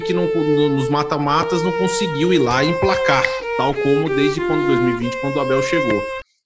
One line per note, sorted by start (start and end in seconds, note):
0.00 1.25 A4
1.25 2.50 A#4
2.50 3.41 C5
3.41 3.72 A#4
3.74 4.06 G#4
4.07 4.37 G4
4.37 5.00 F4
5.02 6.22 C5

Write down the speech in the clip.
que não, nos mata-matas não conseguiu ir lá e emplacar, tal como desde quando 2020, quando o Abel chegou.